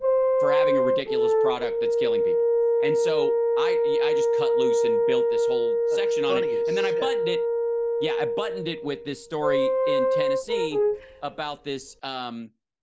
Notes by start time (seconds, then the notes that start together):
0.00 C5
1.05 A4
1.60 A#4
9.40 C5
10.48 A#4
10.71 G#4